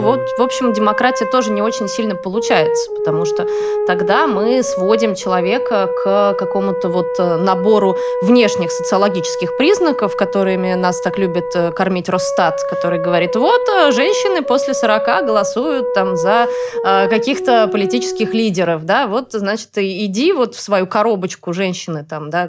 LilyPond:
\new Staff \with { instrumentName = "horn" } { \time 4/4 \tempo 4 = 104 c''1 | ais'4 gis'2. | cis''4 b'2.~ | b'1~ |
b'1~ | b'4 cis''2 b'4~ | b'4 cis''2 b'4~ | b'4 ais'4 fis'2 | }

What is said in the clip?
вот, в общем, демократия тоже не очень сильно получается, потому что тогда мы сводим человека к какому-то вот э, набору внешних социологических признаков, которыми нас так любят э, кормить кормить Росстат, который говорит, вот, э, женщины после 40 голосуют там за э, каких-то политических лидеров, да, вот, значит, иди вот в свою коробочку женщины там, да,